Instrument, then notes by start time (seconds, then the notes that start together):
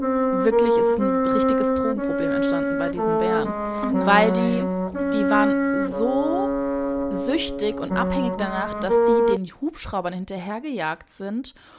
bassoon
0.00 C4
0.50 A#3
0.97 C4
1.95 C#4
2.96 A3
3.43 G#3
3.92 F#3
4.93 C#4
5.90 C#3
7.89 F#3
8.37 G#3
8.87 A#3